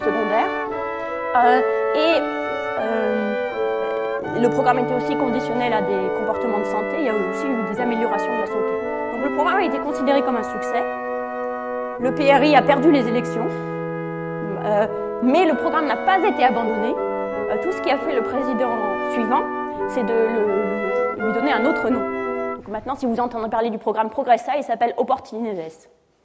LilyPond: <<
  \new Staff \with { instrumentName = "trumpet" } { \time 4/4 \tempo 4 = 85 d''4 e''2 fis''4 | g''2 fis''2~ | fis''4 e''2 fis''8 dis''8 | e''2 dis''2~ |
dis''4 e''2.~ | e''2 fis''2 | e''2 d''2 | b'4 e''4 f''4 e''4 | }
  \new Staff \with { instrumentName = "horn" } { \time 4/4 a'4. b'8 cis''4 d''4~ | d''4 cis''4 a'2 | b'2 a'2~ | a'4 g'8 a'8 b'2~ |
b'1~ | b'2 cis''4 b'4~ | b'4 a'8 g'8 fis'2 | g'4 b'4 a'4 g'4 | }
  \new Staff \with { instrumentName = "trombone" } { \time 4/4 fis'4 e'4 a'2 | b'4 e'4 d'2~ | d'2 cis'4 d'4 | c'8 d'8 e'4 fis'2~ |
fis'4 gis'2.~ | gis'4 e'2 d'4~ | d'8 cis'16 b16 cis'4 d'2~ | d'4. b8 c'8 d'8 e'4 | }
  \new Staff \with { instrumentName = "tuba" } { \time 4/4 d'4 cis'4 a4 d'8 cis'8 | b4 a4 d4 d'8 cis'8 | b8 a8 g2 fis4 | a8 b8 c'4 b2~ |
b4 e2.~ | e4 gis4 ais4 b8 a8 | g8 gis8 a8 ais8 b2 | g4 gis4 a8 b8 c'8 b8 | }
>>